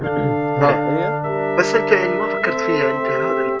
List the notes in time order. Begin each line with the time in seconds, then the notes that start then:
0.00 D3 D4 A4 F5
1.22 G3 A#4 E5
2.41 A3 C4 A4
3.03 G4